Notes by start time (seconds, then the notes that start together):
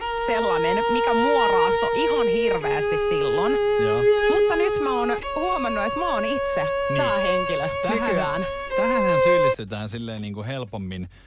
0.00 A#4
2.60 G#4
5.22 C#5
8.70 C5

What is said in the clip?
sellainen, mikä mua raasto ihan hirveästi silloin. Joo. Mutta nyt mä oon huomannut, että mä oon itse Niin. tää henkilö nykyään. Tähänhän syyllistytään silleen niin kuin helpommin,